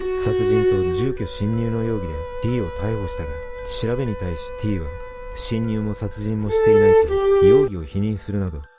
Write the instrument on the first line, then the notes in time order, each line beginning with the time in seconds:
viola
0.00 F#4
1.16 B4
6.48 A4
7.08 G4